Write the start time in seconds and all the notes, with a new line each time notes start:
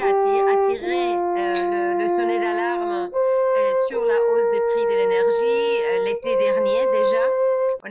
0.00 G4
0.81 F4
3.12 C5
3.92 A#4
6.22 C5